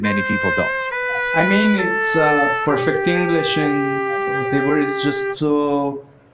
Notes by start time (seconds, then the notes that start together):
0.03 C5
0.91 B4
1.78 A4
2.69 G4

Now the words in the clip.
Many people don't. I mean, it's uh, perfect English and whatever is just too